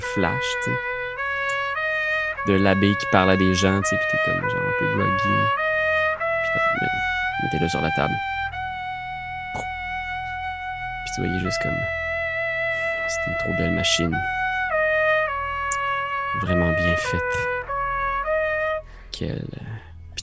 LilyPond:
\new Staff \with { instrumentName = "trumpet" } { \time 4/4 \tempo 4 = 102 b'2 cis''4 dis''4 | cis''2~ cis''8 dis''4 b'8~ | b'8 cis''4 dis''4 e''4 fis''8~ | fis''8 g''2 fis''4.~ |
fis''2.~ fis''8 e''8~ | e''1 | fis''4 dis''4 cis''2 | dis''4 b'4 cis''4 dis''4 | }